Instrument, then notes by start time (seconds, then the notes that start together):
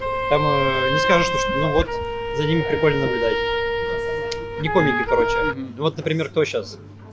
oboe
0.00 C5
1.86 A#4
4.64 G#4
5.07 A#4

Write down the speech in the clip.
Там э, не скажешь, что, ну вот, за ними прикольно наблюдать. Не комики, короче. Ну вот, например, кто сейчас?